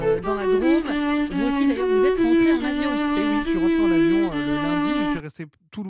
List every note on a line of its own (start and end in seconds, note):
0.01 0.23 A4
0.23 0.40 G4
0.40 0.61 F#4
0.61 0.83 E4
0.86 1.29 D4
1.31 1.74 C#4
1.76 2.16 F#4
2.16 2.60 E4
2.60 3.45 D4
3.45 4.31 E4
4.31 5.18 D4